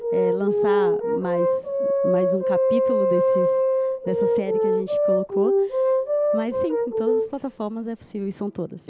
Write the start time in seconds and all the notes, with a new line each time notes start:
0.00 A#4
0.40 G#4
1.00 A#4
1.22 C5
1.63 C#5
2.40 C5
4.04 A#4
4.44 A4
4.87 D5
5.29 G4
5.69 C5
6.06 D5
6.50 C5
6.69 A#4
6.91 A4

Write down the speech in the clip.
lançar mais, mais um capítulo desses, dessa série que a gente colocou. Mas sim, em todas as plataformas é possível, e são todas.